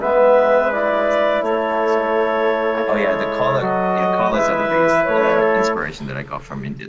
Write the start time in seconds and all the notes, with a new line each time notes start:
0.00 G#3 B3 B4 E5
0.72 E4 D5
1.41 A3 A4 C#5
2.88 G#3
3.60 F#3 F#4 D#5
4.32 G#3 E4 B4 E5
4.68 E3
5.04 A3 C#5
5.40 A4